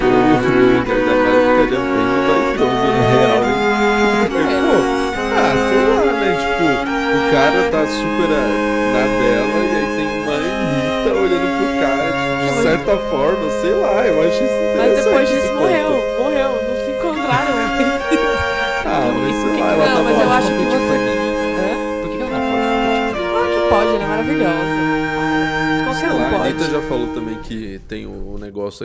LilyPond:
<<
  \new Staff \with { instrumentName = "violin" } { \time 4/4 \tempo 4 = 70 fis'4 b'4 cis''4 dis''4 | f''4 fis''2 f''4 | g''4 gis''2.~ | gis''4 f''2 dis''4~ |
dis''1 | f''4 g''4 gis''2~ | gis''2 f''4 d''4 | g''1 | }
  \new Staff \with { instrumentName = "violin" } { \time 4/4 dis'8 e'8 fis'2. | gis'4 fis'4 gis'2 | ais'4 c''2. | dis''4 cis''2 c''4~ |
c''1 | cis''2 c''2~ | c''2. ais'4~ | ais'1 | }
  \new Staff \with { instrumentName = "clarinet" } { \time 4/4 b8 cis'8 dis'4 cis'4 b4~ | b4 cis'4 gis4 cis'4~ | cis'4 dis'2. | gis'1~ |
gis'1~ | gis'4 ais'4 dis'2~ | dis'2 c'4 f'4 | dis'1 | }
  \new Staff \with { instrumentName = "cello" } { \time 4/4 b,4 b4 ais4 a4 | gis4 ais4 c'4 cis'4 | ais4 gis2. | c'4 cis'4 cis4 gis4~ |
gis1 | cis'4 ais4 gis2~ | gis2 a4 ais4 | dis1 | }
>>